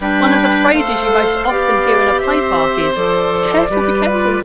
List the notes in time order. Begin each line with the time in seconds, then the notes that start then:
0.00 G3 D4 B4 G5
0.72 A3 A4 C5 F5
1.48 B3 G4 D5
2.19 C4 C5 E5
2.94 F3 A4 D5
3.69 G3 G4 B4
4.10 F4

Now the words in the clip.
One of the phrases you most often hear in a play park is, be careful, be careful,